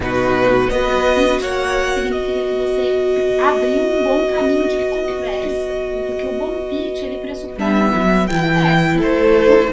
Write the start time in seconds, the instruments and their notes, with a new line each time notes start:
0.00 cello B2, viola D#4, violin F#4 B4
0.70 cello B3, viola F#4, violin B4 D#5
1.41 cello A#3, violin C#5 F#5
2.10 cello B3, violin B4 D#5
7.58 cello G3, viola B3, violin E5
7.94 cello F#3
8.27 cello E3, viola E4, violin G5
8.97 cello A3, violin A4 C5